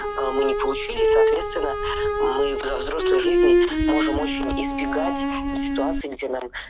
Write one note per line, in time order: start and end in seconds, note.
0.00 0.91 G#4
0.95 1.38 A4
1.38 2.99 G#4
2.99 3.22 F#4
3.22 3.68 F4
3.70 4.16 D#4
4.18 6.01 C#4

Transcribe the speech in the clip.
а, мы не получили, и, соответственно, мы во взрослой жизни можем очень избегать ситуаций, где нам